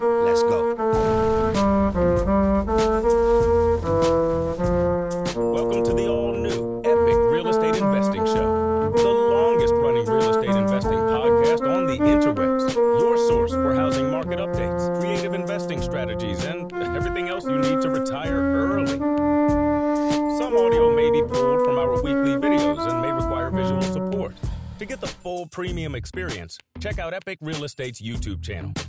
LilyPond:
\new Staff \with { instrumentName = "bassoon" } { \time 4/4 \tempo 4 = 79 ais4 a4 g8 f8 g8 a8 | ais4 e4 f4 ais,4~ | ais,4 ais8. a8 g8 a4 ais16~ | ais4~ ais16 a8 g8 a8 ais8 c'8 d'16~ |
d'16 c'8 ais4 c'4 f4~ f16~ | f2 f'4 c'4 | cis'4 d'2 ais4 | b4 cis'8 d'8 e'4 fis4 | }